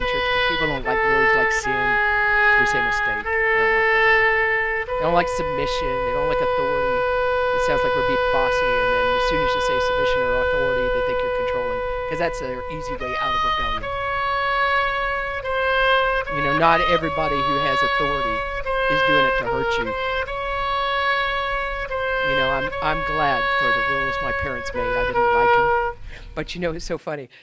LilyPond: \new Staff \with { instrumentName = "oboe" } { \time 4/4 \tempo 4 = 74 b'4 a'4 gis'2 | a'2 b'2~ | b'1~ | b'1 |
dis''4 cis''2 c''4 | cis''8 dis''8 cis''2 c''4 | ais'8 c''8 cis''2 c''4 | cis''2~ cis''8 b'8 ais'4 | }